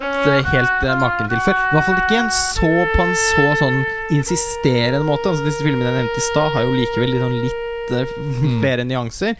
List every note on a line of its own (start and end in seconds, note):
0.00 0.42 C#4
0.43 0.86 F#4
0.86 1.28 F4
1.28 2.55 F#4
2.55 4.25 A4
4.26 8.69 A#4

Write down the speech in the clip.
eh, helt eh, maken til før. I hvert fall ikke en så, på en så sånn insisterende måte. Altså Disse filmene jeg nevnte i stad, har jo likevel litt, sånn litt eh, flere nyanser.